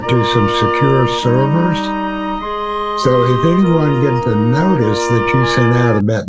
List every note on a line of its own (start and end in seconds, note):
0.00 1.22 A#3
0.00 1.21 F4
0.00 1.21 D5
0.00 2.40 A#5
1.21 2.39 G3
1.21 2.41 D#4
1.21 4.79 D#5
2.39 3.58 G#3
2.39 3.01 G#4
2.39 3.60 C6
3.01 3.61 G4
3.61 6.00 A#3
3.61 4.21 F4
3.61 5.41 A#5
4.21 4.80 D#4
4.79 6.00 F4
4.79 6.00 D5
5.41 6.00 G#5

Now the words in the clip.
to some secure servers. So if anyone gets the notice that you sent out about